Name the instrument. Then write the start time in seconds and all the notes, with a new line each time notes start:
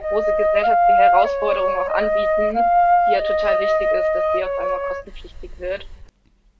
flute
0.00 D#5
0.62 F5
1.24 C#5
1.88 D#5
2.53 F5
3.17 D#5
4.41 C#5